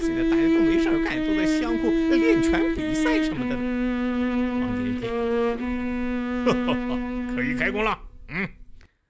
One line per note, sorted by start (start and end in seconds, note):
0.00 1.10 E4
1.10 1.66 D#4
1.66 2.77 E4
2.77 3.33 D#4
3.36 5.02 B3
5.02 5.58 A#3
5.58 7.83 B3